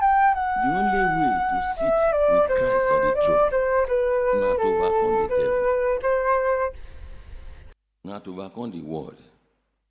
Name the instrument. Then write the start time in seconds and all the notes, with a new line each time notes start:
flute
0.00 G5
0.34 F#5
1.76 E5
2.12 D5
2.48 C5
3.14 D5
3.51 C5
3.88 B4
4.58 A4
5.29 B4
6.02 C5